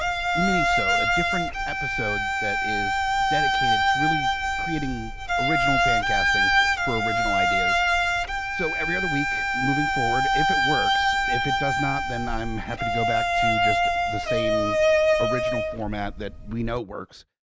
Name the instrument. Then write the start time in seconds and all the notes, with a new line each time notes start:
violin
0.00 F5
1.53 G5
5.27 F5
6.02 G5
6.77 F5
8.27 G5
12.78 F5
14.25 D#5